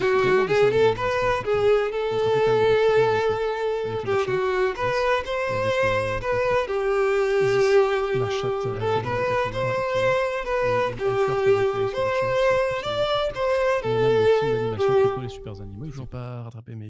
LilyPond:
\new Staff \with { instrumentName = "violin" } { \time 4/4 \tempo 4 = 126 fis'4 gis'8 a'8 b'4 gis'4 | a'1~ | a'8 g'8 fis'4 b'4 c''4~ | c''4 b'4 g'2~ |
g'2~ g'8 a'8 b'4 | c''2 b'4 g'4~ | g'4 c''2 d''4 | c''4 a'2 g'4 | }